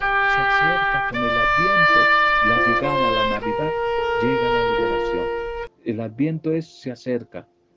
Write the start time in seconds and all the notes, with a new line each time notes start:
0.00 G4
1.13 D5
2.82 C5
3.41 A#4